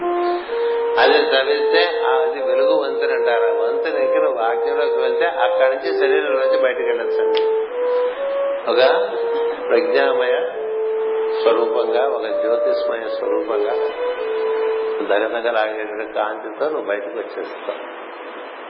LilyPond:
\new Staff \with { instrumentName = "horn" } { \time 4/4 \tempo 4 = 127 f'4 ais'2 a'4 | ais'4 c''4 ais'2~ | ais'16 c''4 ais'2 c''8.~ | c''16 g'4 c''4 ais'8 a'4~ a'16~ |
a'16 b'4 cis''4 b'4 ais'8.~ | ais'16 b'2 a'4.~ a'16~ | a'2 d''4. cis''8 | b'8 gis'8 a'8 b'8 a'2 | }